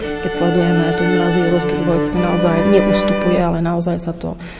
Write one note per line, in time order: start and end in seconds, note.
0.00 1.48 D4
0.00 3.41 D4
0.00 2.12 A4
0.00 2.14 F#5
1.49 2.14 D3
2.14 3.41 G3
2.14 3.41 B4
2.14 3.41 D5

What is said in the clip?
keď sledujeme tú inváziu ruských vojsk, naozaj neustupuje, ale naozaj sa to